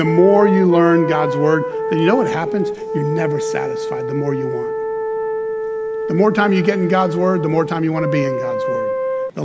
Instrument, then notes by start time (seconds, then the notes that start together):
horn
0.02 A4
0.69 B4
1.71 A4
2.42 G#4
2.77 A4
7.92 C5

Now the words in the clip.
the more you learn God's word, then you know what happens? You're never satisfied the more you want. The more time you get in God's word, the more time you want to be in God's word. The